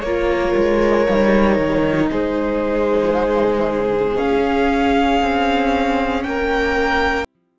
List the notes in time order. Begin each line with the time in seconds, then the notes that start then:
0.00 A#3 F4 A#4 C#5
0.55 G#3
1.08 G3 D#4
1.59 D#3
2.10 G#3 G#4 C5
4.16 C#4 F5
5.21 C4
6.22 A#3 A#4 G5